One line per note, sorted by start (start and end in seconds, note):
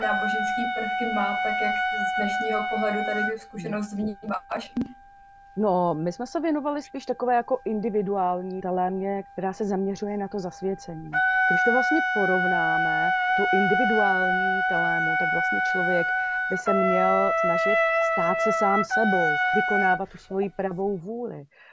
0.00 3.33 F#5
3.33 11.11 G5
11.12 16.66 F#5
16.66 18.88 E5
18.89 20.01 F#5